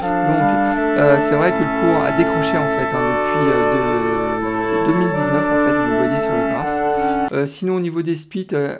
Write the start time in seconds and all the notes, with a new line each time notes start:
0.00 F3 D4 A4 F5
0.38 G3
0.74 A3 E5
1.45 A2 C#4
2.91 D3 F#4 D5
4.38 A3 E4 C#5
5.10 F#3 D4 D5
5.48 D3
5.85 A3 E5
6.21 C#4
6.57 D3 D4 F#5
6.95 C#4